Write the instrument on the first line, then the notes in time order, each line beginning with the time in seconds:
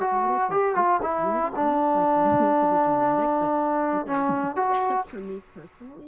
trombone
0.00 F#4
0.50 G4
0.74 F4
1.01 E4
1.55 D4
4.06 C#4
4.56 F#4